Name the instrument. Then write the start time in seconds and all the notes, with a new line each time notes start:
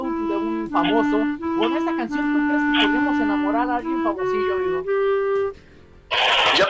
clarinet
0.00 E4
0.68 D4
1.38 E4
2.07 D4
3.80 E4
4.14 F#4
4.83 G4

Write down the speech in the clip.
un, de un famoso, con esa canción, ¿tú crees que podríamos enamorar a alguien famosillo, amigo? Yo